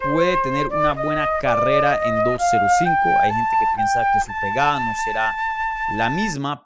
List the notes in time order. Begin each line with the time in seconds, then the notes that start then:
0.00 C5
0.70 D5
0.95 D#5
1.43 D5
1.89 D#5
2.38 F5
2.85 G5
3.29 A5
3.77 G5
4.27 A5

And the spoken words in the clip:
puede tener una buena carrera en 205? Hay gente que piensa que su pegada no será la misma,